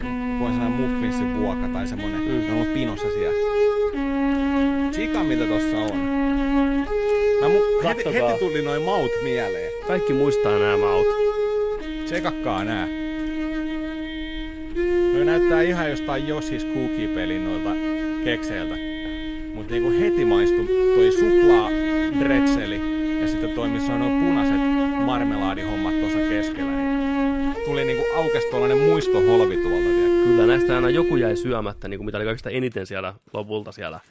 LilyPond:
\new Staff \with { instrumentName = "viola" } { \time 4/4 \tempo 4 = 61 b2 dis'4 gis'4 | cis'4 dis'4 cis'4 gis'4 | ais'2 gis'2 | dis'2. f'4 |
dis'1 | f'4 fis'8 f'8 dis'8 cis'8 dis'4 | cis'2 dis'4 cis'4 | ais'4 gis'8 fis'8 f'2 | }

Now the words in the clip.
kun on sellainen muffinsin vuoka tai semmoinen, mm. ne on ollut pinossa siellä. Tsika, mitä tossa on. Mä mu- heti, heti tuli noin maut mieleen. Kaikki muistaa nämä maut. Tsekakkaa nää. No näyttää ihan jostain Yoshis Cookie-pelin noilta kekseiltä. Mutta niinku heti maistui toi suklaa bretseli ja sitten toi, missä on noin punaiset marmelaadihommat tuossa keskellä, niin tuli niinku aukesi tuollainen muistoholvi tuolta, tiedä. Kyllä, näistä aina joku jäi syömättä, niin kuin mitä oli kaikista eniten siellä lopulta siellä.